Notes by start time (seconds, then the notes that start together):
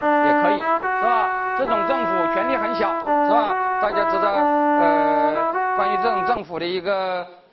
0.01 D4
0.60 E4
0.82 F#4
1.66 E4
3.05 D4
3.48 F#4
3.92 E4
4.33 D4
5.34 E4
5.53 F#4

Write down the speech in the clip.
也可以，是吧？这种政府权力很小，是吧？大家知道，呃，关于这种政府的一个